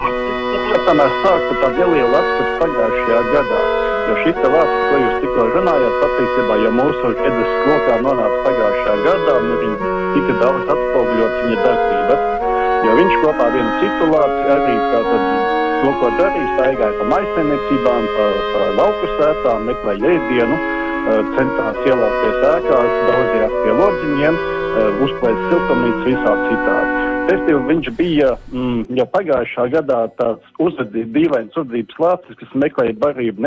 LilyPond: <<
  \new Staff \with { instrumentName = "flute" } { \time 4/4 \tempo 4 = 69 dis''4. e''8 fis''4 dis''4 | e''4 fis''4 dis''2~ | dis''16 e''4 dis''4 cis''4.~ cis''16~ | cis''16 dis''4 f''4 fis''8 ais''8 gis''8.~ |
gis''16 f''4 fis''4 gis''4 dis''8.~ | dis''2. cis''4~ | cis''4 dis''4 e''4 d''8 cis''8~ | cis''2 b'2 | }
  \new Staff \with { instrumentName = "oboe" } { \time 4/4 b'2 cis''4 b'4~ | b'4 cis''4 b'2~ | b'16 cis''4 b'2 ais'8.~ | ais'16 b'2 cis''4 dis''8.~ |
dis''16 cis''2. c''8.~ | c''2. gis'4~ | gis'8 ais'8 b'4 cis''4 b'4~ | b'4 ais'4 fis'2 | }
  \new Staff \with { instrumentName = "clarinet" } { \time 4/4 fis'1 | gis'4 fis'2.~ | fis'2~ fis'16 gis'4 fis'8.~ | fis'4~ fis'16 gis'4 fis'8 f'8 dis'8.~ |
dis'16 gis'4 cis'8 dis'8 f'8 fis'8 gis'8.~ | gis'2. e'4~ | e'4 fis'2. | g'4 fis'8 e'8 d'2 | }
  \new Staff \with { instrumentName = "bassoon" } { \time 4/4 b,4 b4 ais4 b4 | ais8 gis8 ais4 b2~ | b16 ais4 b4 e4 fis8.~ | fis16 b4 ais8 gis8 ais4 c'8.~ |
c'16 cis'4 ais4 cis4 gis8.~ | gis2. cis4 | cis'4 b4 ais4 b4 | e4 fis4 b,2 | }
>>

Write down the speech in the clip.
Tomēr sāktu tādu nelielu atskatu pagājušajā gadā, jo šis te vārds, par ko jūs tikko runājāt, patiesībā jau mūsu redzes lokā nonāca pagājušajā gadā un arī tika daudz atspoguļots viņa darbības, jo viņš kopā vienu citu lāci arī tātad to, ko darīja, staigāja pa maizsaimniecībām, pa, pa lauku sētām, meklēja ēdienu. Uh, centās ielausties ēkās, daudzījās pie lodziņiem, uzplēst siltumnīcas visā citādi. Respektīvi, viņš bija mm, jau pagājušā gadā tāds uzvedības, dīvains uzvedības lācis, kas meklēja barību